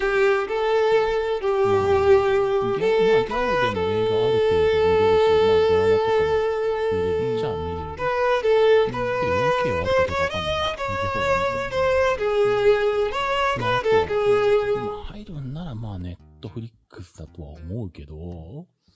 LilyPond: \new Staff \with { instrumentName = "violin" } { \time 4/4 \tempo 4 = 128 g'4 a'2 g'4~ | g'2 a'4 b'4 | a'1~ | a'1~ |
a'4 b'4 a'4 b'4~ | b'4 c''8 cis''8 dis''4 cis''4~ | cis''4 c''4 gis'2 | cis''4 b'8 a'8 gis'2 | }